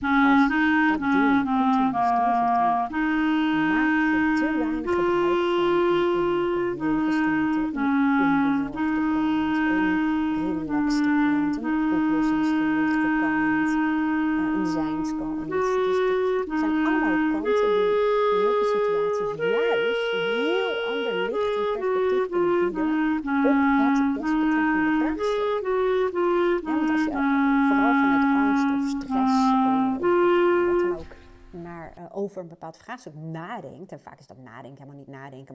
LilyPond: \new Staff \with { instrumentName = "clarinet" } { \time 4/4 \tempo 4 = 62 cis'8 dis'8 cis'8 c'8 ais4 dis'4~ | dis'4 f'2 dis'4 | cis'4 dis'2 d'4 | dis'1 |
fis'4 dis'4 gis'2 | ais'2 gis'8 fis'8 f'8 dis'8 | cis'4 dis'4 gis'8 fis'8 f'8 dis'8 | cis'2 c'4 f'4 | }